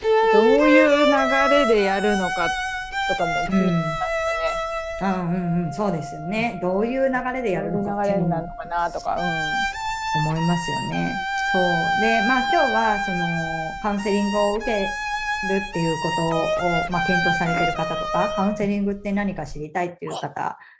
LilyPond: \new Staff \with { instrumentName = "violin" } { \time 4/4 \tempo 4 = 103 a'4 c''8 d''8 e''4 fis''4~ | fis''4 g''8 f''8 e''2~ | e''4 f''2.~ | f''2.~ f''8. g''16~ |
g''8. a''4 ais''4 g''4~ g''16~ | g''1 | ais''4 gis''2 ais''4 | dis''8 f''8 g''4 f''8 dis''4. | }